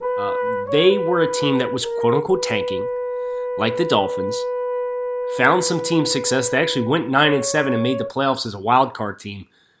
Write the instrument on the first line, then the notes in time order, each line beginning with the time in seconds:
horn
0.00 B4
0.66 C#5
0.89 B4
1.82 A#4
2.29 B4
7.20 C#5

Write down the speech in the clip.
Uh, they were a team that was quote unquote tanking, like the Dolphins. Found some team success. They actually went nine and seven and made the playoffs as a wild card team.